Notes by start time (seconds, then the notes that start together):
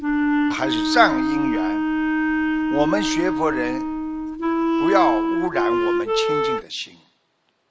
0.00 D4
0.56 D#4
4.39 E4
5.52 F4
6.05 A4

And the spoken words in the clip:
还是善因缘。我们学佛人不要污染我们清净的心，